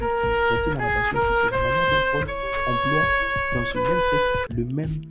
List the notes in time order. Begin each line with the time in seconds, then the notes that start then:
0.00 A#4
0.78 G#4
1.13 A#4
1.51 C5
2.27 C#5
3.74 B4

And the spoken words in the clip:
qui, attire mon attention ici, c'est la manière dont Paul emploie dans ce même texte le même